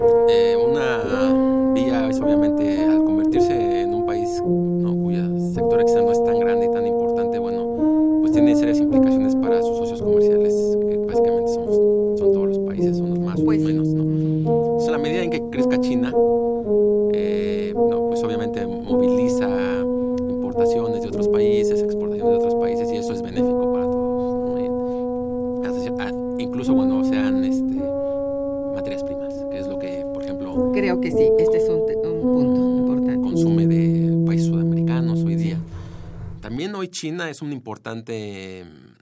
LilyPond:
\new Staff \with { instrumentName = "tuba" } { \time 4/4 \tempo 4 = 54 ais4 c'4 d'8 dis'8 f'4 | f4 ais2 dis'8 d'8 | c'8 ais8 gis4 ais8 gis8 g8 f8 | dis4 ais4 b8 ais8 gis4 |
ais4 b4. ais8 gis4 | ais4 b2. | c'4 cis'2~ cis'8 b8 | a4 b4 e2 | }